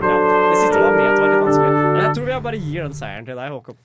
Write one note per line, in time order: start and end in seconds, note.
0.00 0.72 F#3
0.00 2.17 D4
0.00 1.08 A4
0.00 0.71 C5
0.71 1.44 G3
0.71 1.44 A#4
1.10 1.80 G4
1.44 2.17 D3
1.44 2.18 A4
1.80 2.16 F#4